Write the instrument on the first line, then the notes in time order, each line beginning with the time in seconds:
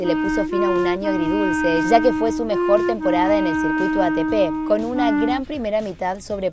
clarinet
0.00 D#4
0.48 F4
1.01 D#4
2.47 F4
2.96 D#4
4.90 D4